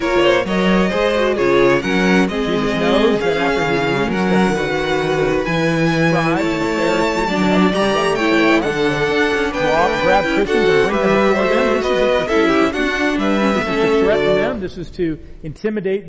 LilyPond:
<<
  \new Staff \with { instrumentName = "violin" } { \time 4/4 \tempo 4 = 132 cis''4 dis''2 cis''4 | fis''4 dis''2 f''4~ | f''4 fis''2. | gis''2 a''2~ |
a''4 ais''4 g''4 fis''4~ | fis''4 g''2 fis''4 | e''2 dis''4 e''4 | fis''4 e''2 d''4 | }
  \new Staff \with { instrumentName = "violin" } { \time 4/4 ais'8 c''8 cis''4 c''4 gis'4 | ais'4 gis'2.~ | gis'4 ais'4 b'2~ | b'2 cis''2 |
d''2 cis''4 a'4~ | a'4 b'2 a'4 | b'4 c''4 b'4 a'8 g'8 | fis'4 b'4 a'2 | }
  \new Staff \with { instrumentName = "viola" } { \time 4/4 f'4 ais'4 gis'8 fis'8 f'4 | cis'4 c'2 cis'4~ | cis'2 fis'2 | e'1 |
d'4 g'4 e'4 d'4~ | d'2~ d'8 e'8 fis'4 | g'4 fis'2 e'4 | d'4. cis'16 b16 cis'4 fis'4 | }
  \new Staff \with { instrumentName = "cello" } { \time 4/4 ais4 fis4 gis4 cis4 | fis4 gis2 cis'4 | cis4 fis4 dis2 | e2 a2 |
fis4 g8 a4. d4 | d'8 cis'8 b8 a8 b8 cis'8 d'8 c'8 | g4 a4 b4 cis'4 | d'4 g4 a4 d4 | }
>>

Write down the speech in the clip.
say. Jesus knows that after he leaves that the, the scribes and the Pharisees and others who run the synagogues will draw, grab Christians and bring them before them. And this isn't for tea and cookies. This is to threaten them. This is to intimidate